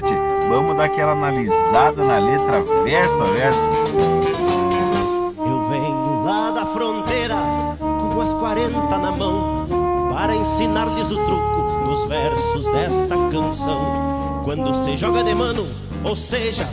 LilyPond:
\new Staff \with { instrumentName = "saxophone" } { \time 4/4 \tempo 4 = 124 g'2. a'4 | g'4. a'8 ais'4 a'4 | g'4 f'2 dis'4~ | dis'2. d'4 |
dis'2 d'4 dis'4 | f'4 dis'2 gis'4~ | gis'4 ais'4 gis'8 fis'8 f'8 dis'8 | cis'2 c'4 f'4 | }